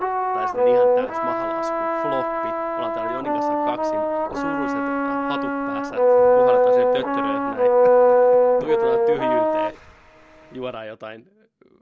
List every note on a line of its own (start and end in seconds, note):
0.00 0.53 F#4
0.53 1.07 B3
1.08 3.24 E4
3.24 3.76 D4
3.76 4.30 D#4
4.33 5.94 C#4
5.94 7.02 B3
7.04 7.55 C#4
7.55 8.63 B3
8.64 9.18 A#3
9.18 9.72 D#4